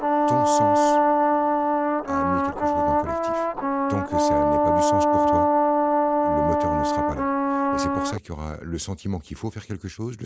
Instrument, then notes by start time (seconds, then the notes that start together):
trombone
0.00 D4
2.04 C#4
2.59 D4
3.05 E4
3.60 C#4
4.10 D4
7.15 C#4